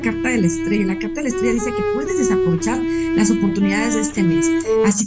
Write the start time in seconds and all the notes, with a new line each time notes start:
0.01 E4
1.30 F#4
1.57 G#4
2.05 F#4
2.59 E4
3.59 D4
4.17 E4
4.64 A3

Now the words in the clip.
carta de la estrella. La carta de la estrella dice que puedes desaprovechar las oportunidades de este mes. Así